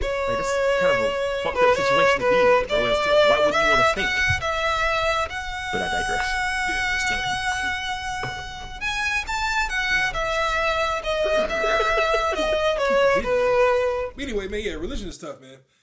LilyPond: \new Staff \with { instrumentName = "violin" } { \time 4/4 \tempo 4 = 136 cis''2.~ cis''8 b'8 | cis''4 b'4 d''2 | e''4 fis''4 e''2 | fis''1~ |
fis''1 | gis''4 a''4 fis''4 e''4~ | e''4 dis''4 e''2 | dis''4 cis''4 b'2 | }